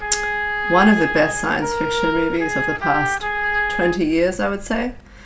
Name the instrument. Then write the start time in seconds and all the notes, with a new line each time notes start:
oboe
0.00 G#4
1.60 A#4
2.39 G#4
2.80 G4
3.20 G#4